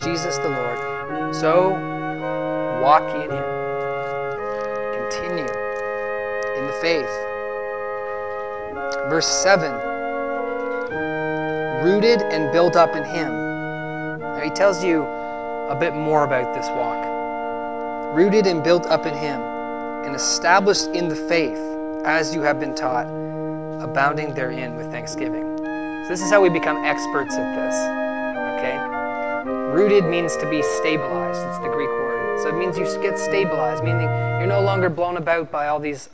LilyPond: <<
  \new Staff \with { instrumentName = "trumpet" } { \time 4/4 \tempo 4 = 55 f''4 fis''2 f''4 | dis''1 | f''2 g''4 gis''4 | fis''4 f''2.~ |
f''2. g''4~ | g''2.~ g''8 gis''8 | ais''4 gis''4 g''8 f''8 dis''4~ | dis''4 d''4 dis''4 f''4 | }
  \new Staff \with { instrumentName = "horn" } { \time 4/4 cis''2 c''4 cis''4 | c''1 | cis''4. b'8 ais'4 b'4 | ais'1~ |
ais'1~ | ais'1~ | ais'4 dis''4 d''4 c''4~ | c''4 ais'2. | }
  \new Staff \with { instrumentName = "trombone" } { \time 4/4 gis'4 fis'4 dis'4 gis'4~ | gis'1~ | gis'4 cis'4 dis'2~ | dis'4 d'2.~ |
d'2. dis'4~ | dis'1 | f'4 dis'4 d'4 g'4 | f'2 dis'2 | }
  \new Staff \with { instrumentName = "tuba" } { \time 4/4 cis4 dis2 cis4 | gis1 | cis'4 ais4 dis4 gis4 | dis4 ais2.~ |
ais2. dis'4~ | dis'4 dis2 dis'4 | d'4 c'4 b4 c'8 ais8 | a8 f8 ais8 gis8 g8 dis8 ais,4 | }
>>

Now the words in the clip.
Jesus the Lord, so walk in him. Continue in the faith. Verse 7 rooted and built up in him. Now he tells you a bit more about this walk. Rooted and built up in him, and established in the faith as you have been taught, abounding therein with thanksgiving. So this is how we become experts at this. Okay? Rooted means to be stabilized. It's the Greek word. So it means you get stabilized, meaning you're no longer blown about by all these